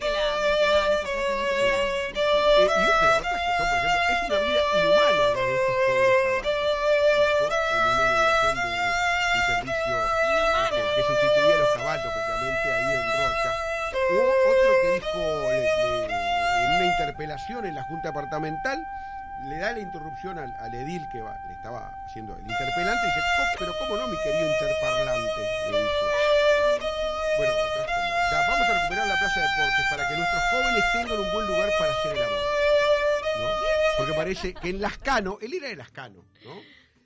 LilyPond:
\new Staff \with { instrumentName = "violin" } { \time 4/4 \tempo 4 = 56 d''4 cis''4 d''8 e''8 f''4 | d''4 c''4 d''4 e''4 | f''4 e''4 d''4 e''4~ | e''4 c''4 dis''4 f''4 |
g''1~ | g''4 f''4 dis''2 | d''4 dis''4 f''4 g''4 | f''4 dis''4 d''4 dis''4 | }